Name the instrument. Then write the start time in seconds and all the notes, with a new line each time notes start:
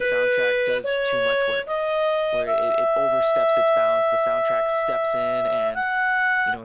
clarinet
0.00 B4
0.83 C#5
1.66 D#5
2.46 E5
5.73 F#5